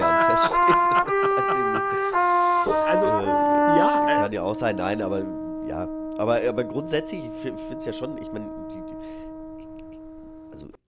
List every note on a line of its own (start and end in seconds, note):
0.00 0.50 E4
0.52 1.05 F4
1.06 2.13 G4
2.13 2.66 F4
2.68 3.22 D#4
3.23 4.27 D4
4.27 10.70 D#4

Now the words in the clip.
Jahren feststeht. Weiß ich nicht. Also, äh, ja. Kann ja auch sein, nein, aber ja, aber, aber grundsätzlich, ich finde es ja schon, ich meine, also